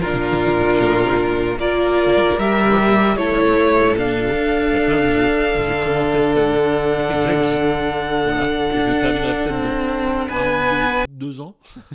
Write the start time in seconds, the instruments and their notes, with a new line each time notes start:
0.00 cello A#2, viola D4, violin F4 A#4
1.57 cello A#3, viola F4, violin A#4 D5
2.38 cello G3, viola G4, violin E5
3.16 cello A3, viola E4, violin A4 C#5
3.97 cello D4, viola D4, violin F5
5.54 cello D3
6.35 violin F#5
8.72 cello D4
9.49 cello C4
10.28 cello B3, violin B4 G#5